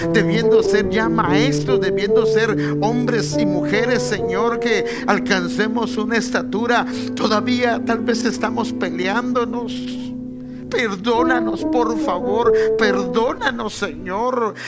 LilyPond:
\new Staff \with { instrumentName = "tuba" } { \time 4/4 \tempo 4 = 145 e4 a8 g8 fis8 e8 d4 | g4 a4 d2 | d'4 b4 ais2 | b1~ |
b1~ | b1~ | b2. e'4 | dis'4 cis'8 b8 a4 b4 | }